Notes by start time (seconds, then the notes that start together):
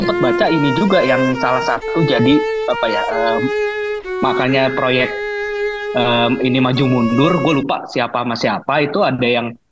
0.01 F4
0.44 A#4
0.88 C5
1.33 A#4
1.81 A4
2.69 A#4
3.11 G#4
4.04 F#4
4.47 G#4
6.74 C#5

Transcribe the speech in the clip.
sempat baca ini juga yang salah satu jadi apa ya em, makanya proyek em, ini maju mundur gue lupa siapa sama siapa itu ada yang